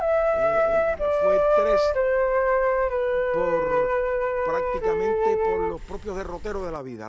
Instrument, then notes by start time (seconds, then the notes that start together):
flute
0.00 E5
0.98 D5
1.94 C5
2.89 B4
4.81 A4